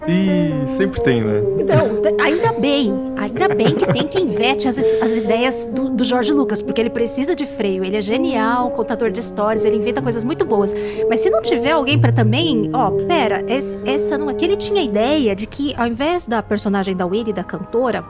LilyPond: \new Staff \with { instrumentName = "tuba" } { \time 4/4 \tempo 4 = 126 dis'8 d'8 c'4 ais8 gis8 g4 | gis4 ais4 c'4 gis4 | cis'4 gis4 a4 ais4 | c'4 gis4 cis'2~ |
cis'4 c'4 cis'4 fis4 | gis4 cis4 gis4 a4 | ais4 ais,4 dis4 g4~ | g4 gis2. | }